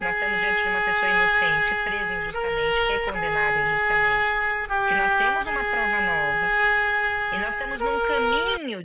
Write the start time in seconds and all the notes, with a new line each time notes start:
0.00 G#4
2.33 A#4
3.13 G#4
4.68 G4
5.45 G#4
7.80 A#4